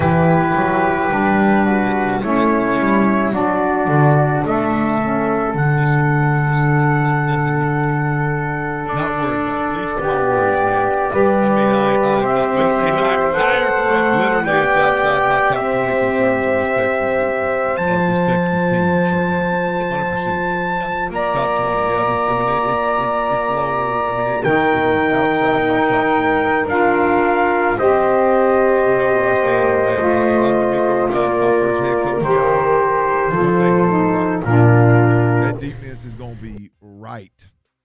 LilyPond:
<<
  \new Staff \with { instrumentName = "trumpet" } { \time 4/4 \tempo 4 = 54 b'2 cis''4 d''4 | e''4 fis''2. | d''2. e''4 | fis''4 g''4 e''2 |
a''2. ais''4~ | ais''2 g''2 | f''4 dis''2. | d''4 c''2 ais'4 | }
  \new Staff \with { instrumentName = "flute" } { \time 4/4 g'4. fis'8 e'4 fis'4 | a'1~ | a'4 g'4 b'4 c''4~ | c''4 d''4 c''2~ |
c''2. d''4~ | d''2 ais'2~ | ais'4 c''2. | ais'2 a'4 f'4 | }
  \new Staff \with { instrumentName = "saxophone" } { \time 4/4 e'4 d'4 cis'4 d'4~ | d'8 cis'8 d'2.~ | d'2 g'2 | a'4 g'2. |
f'1~ | f'2 dis'2 | f'4 g'2 f'4~ | f'4 g'4 f'8 dis'8 d'4 | }
  \new Staff \with { instrumentName = "double bass" } { \time 4/4 e8 fis8 g4 a8 g8 fis8 d8 | a4 d2. | d'4 b4 g4 c'4 | b8 a8 b4 c'2 |
f2. ais4~ | ais2 dis4 dis'4 | d'4 c'4. ais8 a4 | ais4 dis4 f4 ais,4 | }
>>